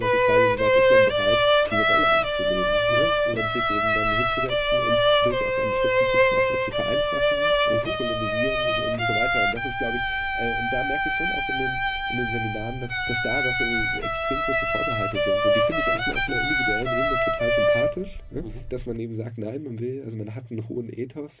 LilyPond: \new Staff \with { instrumentName = "violin" } { \time 4/4 \tempo 4 = 107 b'4 c''4 d''4 e''4 | d''2 e''2 | d''4. c''2~ c''8 | d''2 dis''2 |
f''4 g''2.~ | g''2. fis''4~ | fis''4 e''2 d''4 | e''8 fis''16 g''16 fis''4 e''4 d''4 | }